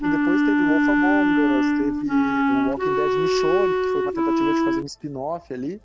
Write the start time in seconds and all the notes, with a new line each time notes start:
0.00 D4
2.05 C#4
2.76 F#4
4.13 E4